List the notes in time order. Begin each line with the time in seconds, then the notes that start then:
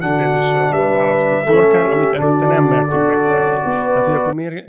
0.00 D3 D4 F#4 F#5
0.72 G3 B4 E5
1.45 A3 A4
1.51 C#4
1.83 G4
2.16 D3 D4 F#4 D5
2.88 D4 F#4 A4
3.26 C#4
3.63 B3 B4